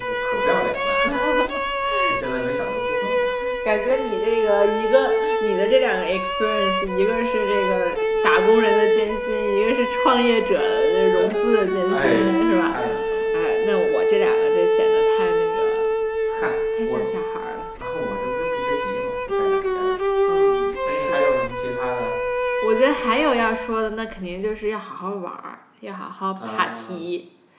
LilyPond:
\new Staff \with { instrumentName = "violin" } { \time 4/4 \tempo 4 = 81 b'4 cis''8 b'8 cis''4 b'4~ | b'4~ b'16 a'2~ a'8.~ | a'16 cis''4 b'4. a'4~ a'16~ | a'16 b'2 a'4 gis'8 fis'16~ |
fis'16 e'4 a'2~ a'8.~ | a'1 | b'2 g'8 fis'8 g'4 | c''4 b'2. | }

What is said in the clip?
可不要脸了。现在没想到做这么大。感觉你这个一个，你的这两个 experience，一个是这个打工人的艰辛，一个是创业者融资的艰辛，是吧？哎，那我这两个这显得太那个，嗨，太像小孩了。啊，我这不是不学习嘛，就干点别的。嗯。那你还有什么其他的？我觉得还有要说的，那肯定就是要好好玩儿，要好好爬题，